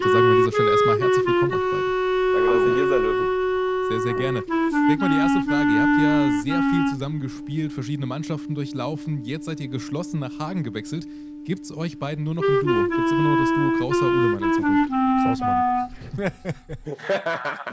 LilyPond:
\new Staff \with { instrumentName = "clarinet" } { \time 4/4 \tempo 4 = 121 fis'4 gis'4 fis'8 f'8 fis'4~ | fis'1~ | fis'4 e'8 d'8 cis'4 d'4~ | d'4 cis'4 d'2~ |
d'1~ | d'1~ | d'4 g'8 f'8 e'2 | f'4 e'8 d'8 c'4 b4 | }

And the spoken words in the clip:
Da sagen wir an dieser Stelle erstmal herzlich willkommen euch beiden. Danke, dass Sie hier sein dürfen. Sehr, sehr gerne. Direkt mal die erste Frage. Ihr habt ja sehr viel zusammen gespielt, verschiedene Mannschaften durchlaufen. Jetzt seid ihr geschlossen nach Hagen gewechselt. Gibt es euch beiden nur noch im Duo? Gibt es immer nur das Duo Krauser-Uhlemann in Zukunft? Krausmann.